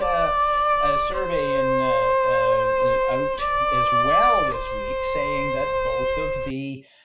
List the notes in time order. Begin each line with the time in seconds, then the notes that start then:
0.00 D5
1.13 C5
3.38 D5
4.52 C5